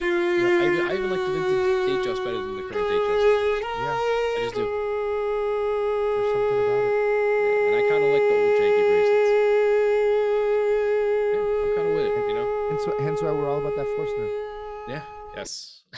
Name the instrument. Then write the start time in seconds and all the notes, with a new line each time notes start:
violin
0.00 F4
0.90 F#4
2.73 G#4
3.62 A#4
4.52 G#4